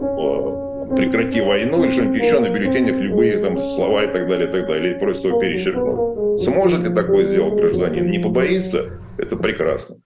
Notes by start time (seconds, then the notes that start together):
0.00 C#4
0.90 C4
1.31 C#4
1.76 C4
2.19 A#3
2.64 C4
3.10 G#3
3.53 C#4
5.29 A#3
5.51 F#3
5.74 B3
5.95 A#3
6.16 G#3
6.40 F#3
6.61 F3
7.06 G3
7.48 G#3
7.72 F#3
7.95 F3
8.37 F#3